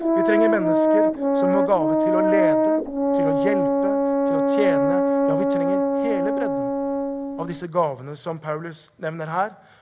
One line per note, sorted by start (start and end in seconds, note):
0.00 0.56 E4
0.56 1.13 D#4
1.13 1.70 C#4
1.70 2.84 D#4
2.85 7.64 C#4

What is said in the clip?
Vi trenger mennesker som har gave til å lede, til å hjelpe, til å tjene. Ja, vi trenger hele bredden av disse gavene som Paulus nevner her